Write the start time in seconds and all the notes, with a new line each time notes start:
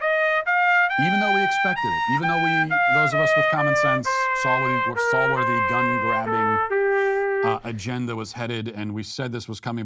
0.00 D#5
0.45 F5
0.89 G5
1.76 A#5
2.22 G5
2.69 F5
3.11 D#5
3.56 D5
4.05 C5
4.95 A#4
5.36 C5
6.26 A4
6.70 G4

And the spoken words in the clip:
Even though we expected it, even though we, those of us with common sense, saw where the, saw where the gun grabbing uh, agenda was headed, and we said this was coming.